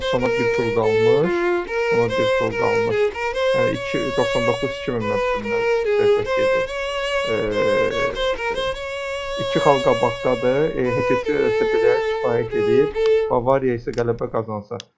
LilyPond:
\new Staff \with { instrumentName = "violin" } { \time 4/4 \tempo 4 = 144 c''8 ais'4. a'4 f'4 | ais'4 c''4 ais'4 gis'8 ais'8 | c''4 cis''2. | b'4 ais'4 gis'4 c''4 |
cis''2 c''4 cis''8 c''8 | ais'8 c''8 cis''2.~ | cis''2 b'4 a'4~ | a'2 gis'4 a'4 | }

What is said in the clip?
sona 1 tur qalmış, sona 1 tur qalmış. Yəni 2 99-2000 mövsümündə söhbət gedir. Eee iki xal qabaqdadır. E, heç etsə belə kifayət edir. Bavariya isə qələbə qazansa,